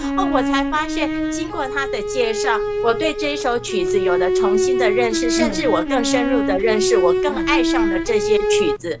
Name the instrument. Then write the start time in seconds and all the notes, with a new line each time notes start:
viola
0.00 C#4
0.74 D#4
1.49 G#4
3.68 F#4
5.11 E4
5.51 D#4
5.86 C#4
6.59 F#4
7.34 E4
8.05 G#4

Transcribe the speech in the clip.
哦，我才发现，经过他的介绍，我对这一首曲子有了重新的认识，甚至我更深入的认识，我更爱上了这些曲子。